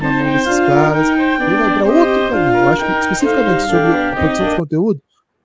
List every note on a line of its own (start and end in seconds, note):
0.00 0.47 C4
0.00 0.45 D#4
0.00 0.71 C5
0.00 0.23 A5
0.24 0.44 G5
0.44 0.93 D4
0.44 0.91 F4
0.44 0.90 F5
0.73 1.17 A#4
0.92 1.38 D#4
0.92 1.85 G5
1.17 1.39 C5
1.38 1.84 B3
1.38 1.85 D4
1.38 1.83 D5
1.83 2.30 C4
1.83 2.32 G4
1.83 2.52 C5
1.83 2.32 D#5
2.31 2.77 D4
2.31 2.78 F4
2.31 2.77 F5
2.53 3.19 A#4
2.77 3.68 D#4
2.77 3.21 D#4
2.77 3.24 G5
3.19 3.44 A3
3.19 3.65 C5
3.19 4.14 F5
3.45 3.68 G3
3.68 3.91 A3
3.68 4.14 D4
3.68 4.60 G4
3.91 4.14 B3
4.14 4.39 C4
4.14 4.38 D#4
4.14 4.60 D#5
4.38 4.60 A#3
4.38 4.60 D4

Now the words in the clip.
na mão desses caras, e aí vai para outro caminho. Eu acho que especificamente sobre a produção de conteúdo,